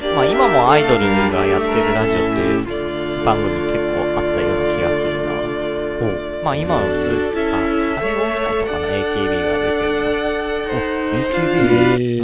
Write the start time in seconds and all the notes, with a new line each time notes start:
0.00 A#3 D4 G4 D5
0.32 E5
0.66 A3 A4 F5
0.98 G3 A#4
1.30 A3 G4 E5
1.66 A#4
1.98 A2 C#4 A4
2.33 G4
2.64 D3 A3 F4 D5
6.65 D4 F#4 A4
7.33 C#4 E4 E5
7.97 A3 A4 C#5
8.64 D4 D5 F#5
10.64 D#4 C5
11.31 D4 F4 F5
11.67 B4